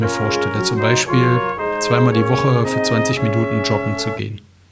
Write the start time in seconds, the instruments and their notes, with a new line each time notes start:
0.00 tuba A#3, trombone C#4, horn F4, trumpet A#4
0.27 tuba G#3
0.53 tuba F#3, horn F#4
0.76 trombone D#4, trumpet C5
1.06 tuba F3, trombone F4, horn G#4, trumpet C#5
1.30 tuba F#3, horn A#4
1.57 tuba G#3, trombone D#4, horn G#4, trumpet C5
2.10 tuba A#3, trombone C#4, trumpet C#5
2.62 tuba C4, trombone D#4, trumpet D#5
3.15 trombone C#4, tuba C#4, trumpet E5
3.94 horn A4